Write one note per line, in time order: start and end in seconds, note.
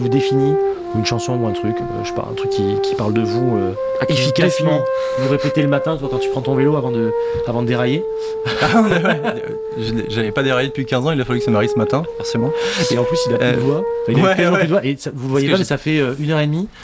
0.00 0.75 G4
0.75 2.25 F4
2.26 3.01 G4
3.02 3.74 F4
3.74 5.99 C5
6.01 6.38 G4
6.41 6.78 A4
6.78 7.53 A#4
7.53 11.25 A4
11.25 12.00 G#4
12.03 12.75 A#4
12.75 13.50 B4
13.50 14.25 A#4